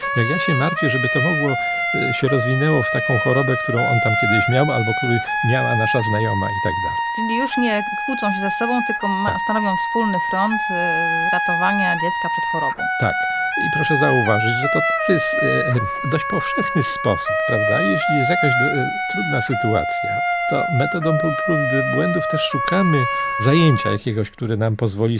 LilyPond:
\new Staff \with { instrumentName = "trumpet" } { \time 4/4 \tempo 4 = 80 cis''4 dis''4 f''4 dis''4~ | dis''4 f''4 fis''4 gis''4 | ais''2 gis''2 | ais''2 gis''2 |
ais''4 fis''4 gis''4 fis''8 e''8 | dis''4 cis''2 dis''4 | f''4 fis''4 f''2 | dis''2 cis''2 | }